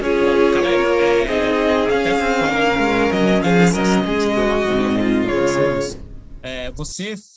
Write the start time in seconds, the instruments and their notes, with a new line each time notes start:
0.00 cello C#4, viola F4, violin G#4 C#5
0.63 cello A#3, violin A#4
1.27 cello C4, viola D#4, violin G#4 D#5
1.88 viola C#4, cello C#4, violin F5
2.19 cello C4
2.48 cello A#3, violin A#4
2.79 cello G#3
3.11 cello F#3, violin D#5
3.42 cello F3, violin G#4 F5
3.72 cello F#3, violin A#4 D#5
4.05 cello G#3, violin G#4
4.36 violin F#4
4.65 cello G#2, viola C4
5.00 violin F4
5.27 cello C#3, viola G#3, violin C#5